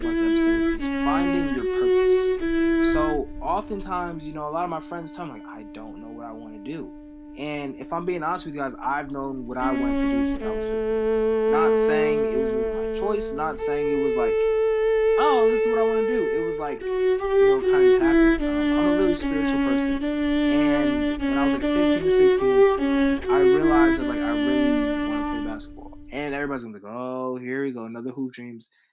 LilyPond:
\new Staff \with { instrumentName = "viola" } { \time 4/4 \tempo 4 = 75 e'4 cis'4 fis'4 e'4 | d'1~ | d'1 | cis'4 a2.~ |
a4 a'2.~ | a'4 fis'8 g'8 fis'8 e'8 d'4 | cis'4 d'4. cis'8 d'8 fis'8 | g'8 cis'8 fis'8 e'8 d'2 | }